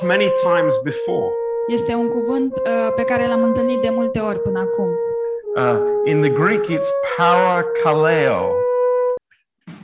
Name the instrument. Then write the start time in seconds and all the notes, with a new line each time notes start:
horn
0.00 C5
0.85 A#4
2.50 C5
4.18 A#4
5.43 G#4
6.68 C#5
7.08 B4
7.53 A#4
8.35 B4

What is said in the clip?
many times before. este un cuvânt uh, pe care l-am întâlnit de multe ori până acum. Uh, in the Greek, it's parakaleo.